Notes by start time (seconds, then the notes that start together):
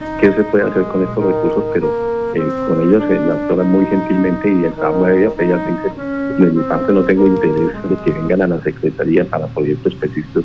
0.00 D#4
0.58 G#3
1.17 D#3
1.80 A#3
2.36 C4
2.97 D4
3.57 D#4
4.75 D#3
5.35 D#4
5.96 C#4
6.54 C4
7.16 A#3
7.72 G#3